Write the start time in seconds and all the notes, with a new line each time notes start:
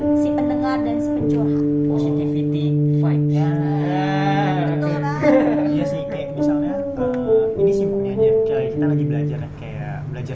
0.00 D4
1.19 D3
5.22 D4
5.77 C#4
6.38 D4
6.67 C#4
6.97 B3
7.25 A3
7.56 G3
8.15 A3
8.74 D3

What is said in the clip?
si pendengar dan si pencurhat. Positivity vibes ya Ah. Kan? iya sih kayak misalnya eh, ini simpelnya aja kayak kita lagi belajar nih, kayak belajar